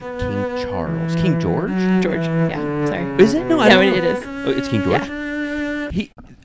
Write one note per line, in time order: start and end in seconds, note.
0.00 0.85 B3
0.85 1.66 E3
1.66 2.09 F#3
2.14 2.54 E3
2.54 2.96 D3
2.96 3.36 C#3
3.36 3.78 B2
3.78 4.21 B3
4.23 5.07 C#4
5.07 5.90 D4